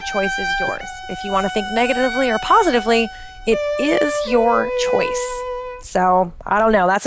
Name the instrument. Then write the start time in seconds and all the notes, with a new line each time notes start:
violin
0.00 G5
0.80 F#5
3.51 D5
4.26 B4